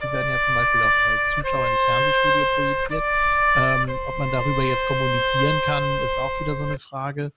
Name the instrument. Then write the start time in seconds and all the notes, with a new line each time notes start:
oboe
0.00 D5
1.43 C5
2.90 D5
3.87 C5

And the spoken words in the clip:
Die werden ja zum Beispiel auch als Zuschauer ins Fernsehstudio projiziert. Ähm, ob man darüber jetzt kommunizieren kann, ist auch wieder so eine Frage.